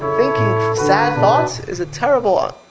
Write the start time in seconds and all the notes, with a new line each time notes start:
0.00 C#3 E4 A4 C#5
0.36 A2
0.76 D3 F#4 B4
1.14 B2 D4 G#4
1.35 F#4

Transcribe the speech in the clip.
thinking sad thoughts is a terrible